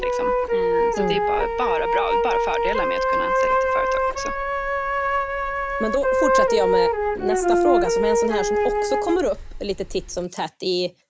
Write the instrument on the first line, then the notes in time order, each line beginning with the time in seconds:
flute
0.00 B4
0.48 A#4
0.93 G#4
1.39 A#4
2.74 C5
4.14 C#5
6.02 C5
6.47 A#4
6.92 G#4
7.18 F#4
7.42 F4
7.84 A#4
8.29 G#4